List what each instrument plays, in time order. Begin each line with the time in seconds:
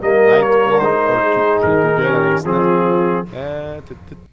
0.00 tuba G3, trombone A#3, horn A#4, trumpet D#5
0.42 trumpet C#5
0.79 tuba G#3, trombone D#4, trumpet C5
1.21 horn G#4
1.61 tuba D#3, trumpet A#4
2.02 trombone C#4, horn G4
2.44 tuba F3, trombone C4, horn F4, trumpet G#4